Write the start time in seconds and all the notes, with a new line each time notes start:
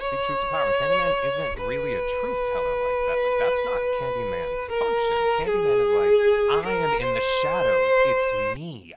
0.00 C#5
1.58 B4
4.68 A#4
5.46 G#4
6.64 A#4
7.00 C5